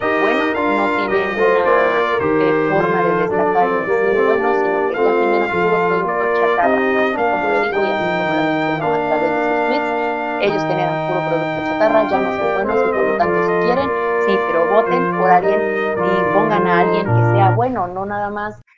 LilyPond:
<<
  \new Staff \with { instrumentName = "trumpet" } { \time 4/4 \tempo 4 = 109 dis''4 f''4 dis''4 d''4 | c''2 d''2~ | d''4 f''2 d''4 | dis''4 f''4 g''2 |
f''2. g''4~ | g''2. f''8 dis''8 | d''8 dis''8 d''2 c''8 d''8 | dis''4 d''4 c''4 ais'4 | }
  \new Staff \with { instrumentName = "horn" } { \time 4/4 ais'2~ ais'8 c''4 ais'8~ | ais'4 a'2 g'4~ | g'4 f'4 a'4 ais'4 | g'4 ais'2.~ |
ais'1~ | ais'2 dis''8 d''8 c''8 ais'8 | a'4 ais'2~ ais'8 a'8 | ais'2 a'4 f'4 | }
  \new Staff \with { instrumentName = "trombone" } { \time 4/4 g'4 f'4 g'8 f'4. | g'4 f'4 d'8 c'8 ais8 c'8 | d'4 c'4 f'2 | dis'4 d'4 dis'2 |
d'2. dis'4~ | dis'4. f'8 g'4 c'4 | f'1 | dis'4 f'4. dis'8 d'4 | }
  \new Staff \with { instrumentName = "tuba" } { \time 4/4 dis'4 d'4 g8 a8 ais4 | dis4 f4 fis4 g8 a8 | ais4 a4 f4 ais4 | c'4 ais8 gis8 g8 f8 dis4 |
ais2. dis4~ | dis4 dis'8 d'8 c'8 ais8 a8 g8 | f4 ais2 f4 | g4 f8 dis8 f4 ais,4 | }
>>